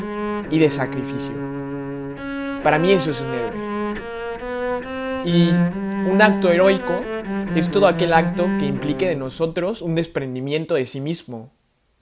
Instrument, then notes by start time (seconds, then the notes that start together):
cello
0.00 G#3
0.46 C#3
2.17 C#4
2.67 C4
3.08 A#3
3.52 G#3
3.98 A#3
4.39 B3
4.83 C4
5.29 F3
5.71 G3
6.58 C4
6.80 B3
7.03 A3
7.25 G3
7.49 F3
7.69 D3
7.92 E3
8.14 F3
8.33 G3
8.78 C3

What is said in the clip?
y de sacrificio. Para mí eso es un héroe. Y un acto heroico es todo aquel acto que implique de nosotros un desprendimiento de sí mismo.